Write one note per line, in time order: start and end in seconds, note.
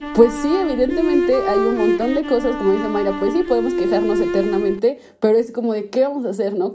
0.00 0.89 D4
0.89 1.32 F4
1.32 1.76 G4
1.76 1.98 F4
2.01 2.22 D#4
2.22 3.45 D4
3.45 4.78 F4